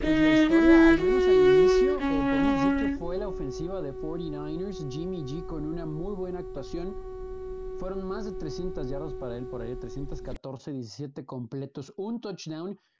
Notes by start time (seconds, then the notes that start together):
0.02 D#4
0.50 E4
0.97 F#4
1.99 C#4
2.96 F#4